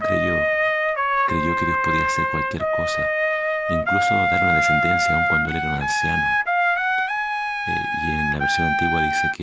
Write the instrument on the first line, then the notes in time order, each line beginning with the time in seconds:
trumpet
0.00 D#5
0.95 C#5
1.28 C5
2.59 D#5
3.85 F5
5.47 F#5
5.79 G#5
6.45 F5
6.76 F#5
7.08 G#5
8.39 G5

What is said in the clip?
creyó, creyó que Dios podía hacer cualquier cosa, incluso darle una descendencia aun cuando él era un anciano. Eh, y en la versión antigua dice que